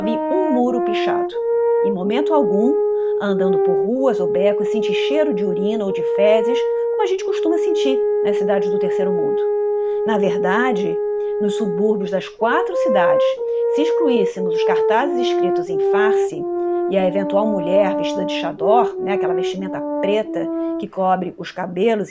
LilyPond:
\new Staff \with { instrumentName = "horn" } { \time 4/4 \tempo 4 = 92 dis'4 f'4 ais'4 gis'4~ | gis'4 g'4 gis'2~ | gis'4 ais'2 gis'4~ | gis'1~ |
gis'2. ais'8 c''8~ | c''8 ais'4. a'4 f'4 | g'4 f'4 d'2~ | d'8 g'8 fis'4 d'4 e'4 | }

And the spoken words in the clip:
vi um muro pichado. Em momento algum, andando por ruas ou becos, senti cheiro de urina ou de fezes, como a gente costuma sentir nas cidades do terceiro mundo. Na verdade, nos subúrbios das quatro cidades, se excluíssemos os cartazes escritos em farce e a eventual mulher vestida de chador, né, aquela vestimenta preta que cobre os cabelos